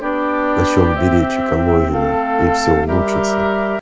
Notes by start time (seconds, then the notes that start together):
0.00 B3 D4 G4 D5
0.94 C4 E5
1.92 A3 A4 F5
2.85 G3 G4 A#4 E5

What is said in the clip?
начнем беречь экологию и все улучшится,